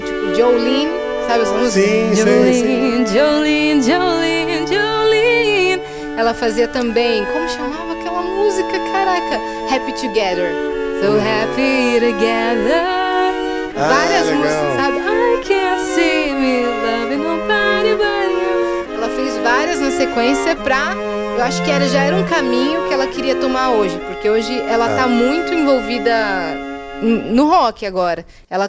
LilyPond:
<<
  \new Staff \with { instrumentName = "violin" } { \time 4/4 \tempo 4 = 70 d''2. e''4 | fis''1 | gis''4 a''2.~ | a''4 gis''2 fis''4 |
gis''2 fis''4 f''4 | dis''4 cis''4 dis''4 f''4 | dis''4 f''8 dis''8 cis''4 dis''4 | f''1 | }
  \new Staff \with { instrumentName = "violin" } { \time 4/4 a'4. g'8 a'2~ | a'1 | b'4 cis''2. | a'4 d''4 cis''8 b'8 ais'4 |
gis'4 cis''8 c''8 ais'8 c''8 cis''4 | c''4 ais'4 gis'4. ais'8 | c''2 ais'4 gis'4~ | gis'1 | }
  \new Staff \with { instrumentName = "viola" } { \time 4/4 fis'8 e'8 d'2 cis'4 | d'1~ | d'4 e'2. | fis'2 f'4 fis'4 |
dis'4 f'4 fis'4 gis'4~ | gis'8 fis'8 f'4 dis'4 f'8 g'8 | gis'4 a'4 f'8 fis'8 f'8 dis'8 | cis'1 | }
  \new Staff \with { instrumentName = "cello" } { \time 4/4 d'8 cis'8 b4 fis4 a4 | d2. d'4 | b4 a2. | d'8 cis'8 b4 cis'4 dis'4 |
c'4 cis'4 dis'4 cis'4 | gis4 ais4 c'4 cis'4 | gis4 f4 ais4 c'4 | cis'1 | }
>>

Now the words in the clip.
tipo Jolene. Sabe essa música? Sim, Jolene, Jolene, Jolene, Jolene. Ela fazia também. Como chamava aquela música? Caraca! Happy Together. So Uhum. happy together. Ah, Várias legal. músicas, sabe? I can't see me loving nobody but you. Ela fez várias na sequência pra. Eu acho que era, já era um caminho que ela queria tomar hoje, porque hoje ela Ah. tá muito envolvida no rock agora. Ela